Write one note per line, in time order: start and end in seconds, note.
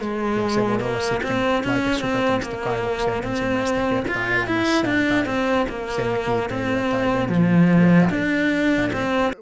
0.00 0.80 G#3
0.80 1.20 A#3
1.22 1.63 C4
1.63 2.00 C#4
2.00 2.40 C4
2.42 3.23 A#3
3.23 4.04 C4
4.08 4.47 F4
4.47 4.85 E4
4.85 5.25 D4
5.25 5.66 C4
5.69 6.49 A#3
6.49 7.28 C4
7.28 8.09 F3
8.09 8.90 D4
8.92 9.33 C4